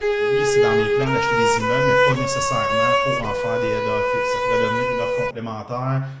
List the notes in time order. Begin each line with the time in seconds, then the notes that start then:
0.00 G#4
1.06 A#4
1.60 B4
2.15 C#5
3.24 B4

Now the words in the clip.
oui, c'est dans mes plans d'acheter des immeubles, mais pas nécessairement pour en faire des head office. Ça pourrait devenir une offre complémentaire.